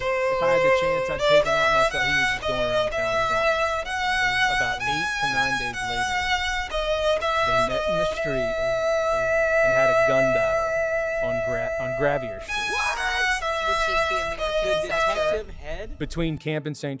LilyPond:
\new Staff \with { instrumentName = "violin" } { \time 4/4 \tempo 4 = 125 c''2~ c''8 d''8 e''4 | fis''4 dis''4 e''2 | fis''2 gis''2 | fis''2 dis''4 e''4 |
dis''4 e''2.~ | e''1~ | e''2 gis''4 fis''4 | e''2 dis''4 e''8 dis''8 | }